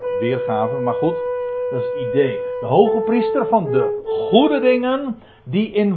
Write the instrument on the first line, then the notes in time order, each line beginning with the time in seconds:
horn
0.00 B4
2.82 A4
3.63 G#4
4.04 A4